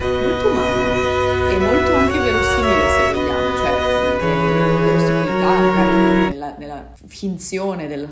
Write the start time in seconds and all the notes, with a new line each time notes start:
0.00 B2 F#4 B4 D#5
1.04 B3
1.59 E5
2.07 A#3 C#5 F#5
2.62 E5
3.12 B3 B4 D#5
4.19 E3 G#4 C#5
5.26 F#3 F#4 A#4
5.76 E4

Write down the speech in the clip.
molto umano e molto anche verosimile se vogliamo, cioè nel, nell'inverosimilità, magari comunque nella, nella finzione della